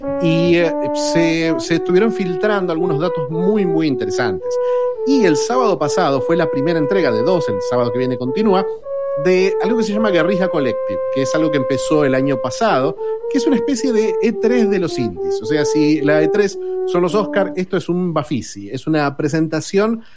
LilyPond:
\new Staff \with { instrumentName = "horn" } { \time 4/4 \tempo 4 = 109 cis'4 d'4. e'8 fis'4~ | fis'4 g'8 b'8 a'8 g'8 fis'4 | b'4 a'4 g'8 a'8 b'4~ | b'2. a'4 |
cis''4 a'4 c''2~ | c''2. g'8 a'8 | ais'4 a'4 g'4 f'8 g'8 | a'4 g'4 fis'4 d'4 | }